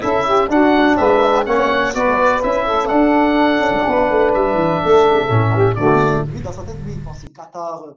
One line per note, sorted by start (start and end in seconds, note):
0.00 0.48 C#4
0.00 0.48 E4
0.00 0.25 A4
0.00 0.49 E5
0.25 0.49 G4
0.48 0.96 D4
0.48 1.45 D4
0.48 0.97 F#4
0.48 0.97 F#5
0.97 1.46 G#3
0.97 1.46 B4
0.97 1.45 E5
1.45 1.94 A#3
1.45 1.93 C#4
1.45 1.94 C#5
1.45 1.94 F#5
1.93 2.42 B3
1.93 2.41 F#4
1.93 2.65 B4
1.93 2.42 D5
2.43 2.91 C#4
2.43 2.88 E4
2.43 2.88 E5
2.65 3.85 A4
2.88 5.28 D4
2.88 3.58 D4
2.88 4.32 F#5
3.58 3.82 C#4
3.87 4.10 B3
3.87 4.82 B4
4.10 4.34 A3
4.34 4.54 G3
4.34 5.75 E5
4.54 4.78 E3
4.82 5.29 A3
4.82 5.53 A4
5.28 5.76 A2
5.28 5.75 C#4
5.53 5.75 G4
5.75 6.24 D3
5.75 6.27 A3
5.75 6.23 F#4
5.75 6.23 D5